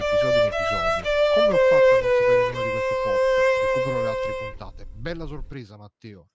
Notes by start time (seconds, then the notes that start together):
0.00 D5
0.52 E5
1.04 D5
1.52 C5
2.02 B4
2.54 C5